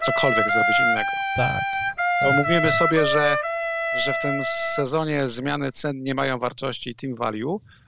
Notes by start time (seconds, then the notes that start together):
0.00 E5
0.48 F5
0.95 G5
1.97 F5
2.43 E5
2.95 D5
3.42 E5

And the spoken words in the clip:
cokolwiek zrobić innego. Tak. bo tak, mówimy tak. sobie, że, że w tym sezonie zmiany cen nie mają wartości team value,